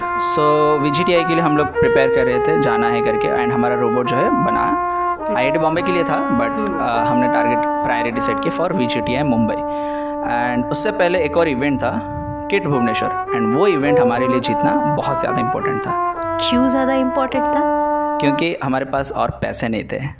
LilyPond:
\new Staff \with { instrumentName = "trombone" } { \time 4/4 \tempo 4 = 104 f'2 fis'4 ais'4 | gis'2. f'4~ | f'4 dis'4 cis'2 | d'2 cis'4 d'4~ |
d'1~ | d'2 fis'4 g'4 | b8 c'8 d'4 e'8 fis'8 g'8 f'8 | e'2 d'2 | }